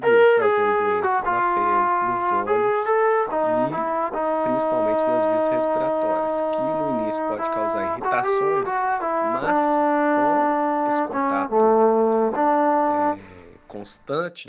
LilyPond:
\new Staff \with { instrumentName = "trombone" } { \time 4/4 \tempo 4 = 146 ais'4 gis'4. fis'8 f'4~ | f'2 gis'4 a'4 | dis'4 e'4 dis'2~ | dis'1~ |
dis'2 e'4. fis'8 | g'4 fis'4 e'4 d'4~ | d'2. cis'4 | a2 d'2 | }